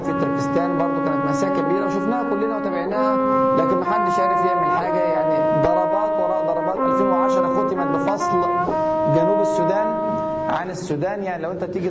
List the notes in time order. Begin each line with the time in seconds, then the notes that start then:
0.00 C#4
2.91 C4
3.84 F4
4.82 D#4
6.77 C4
7.73 C#4
8.19 F4
8.69 D#4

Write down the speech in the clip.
في تركستان. برضو كانت مأساة كبيرة وشفناها كلنا وتابعناها لكن ما حدش عارف يعمل حاجة. يعني ضربات وراء ضربات. 2010 ختمت بفصل جنوب السودان عن السودان. يعني لو انت تيجي